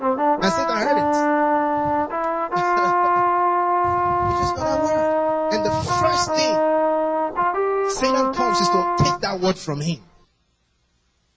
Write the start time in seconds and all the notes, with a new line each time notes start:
0.00 C4
0.17 D4
0.40 E4
0.84 D4
2.10 E4
2.51 F4
4.59 D#4
5.87 F4
6.27 D#4
7.36 F4
7.54 G4
7.99 C4
8.36 F4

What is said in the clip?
And Satan heard it. he just got that word. And the first thing Satan comes is to take that word from him.